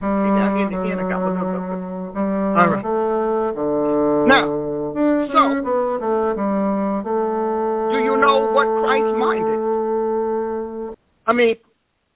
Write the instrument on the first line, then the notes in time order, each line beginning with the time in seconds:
bassoon
0.01 G3
0.71 F#3
2.14 G3
2.82 A3
3.55 D3
4.93 D4
5.27 C#4
5.63 B3
5.99 A3
6.35 G3
7.03 A3